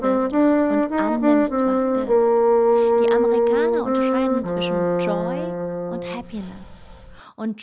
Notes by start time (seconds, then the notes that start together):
0.00 C4
0.31 D4
0.89 D#4
1.21 D4
1.49 C4
2.07 A#3
3.83 C4
4.43 F3